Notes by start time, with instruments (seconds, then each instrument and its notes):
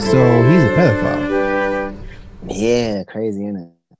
0.00 tuba A3, cello E4, oboe A4, violin C5
0.33 tuba G3
0.65 tuba F#3, cello D4
1.27 tuba G3, oboe G4, violin B4